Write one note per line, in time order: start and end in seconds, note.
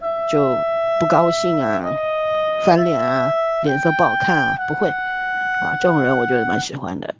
0.00 1.82 E5
1.82 2.74 D#5
2.75 3.66 E5
3.66 4.57 G5
4.57 6.65 F#5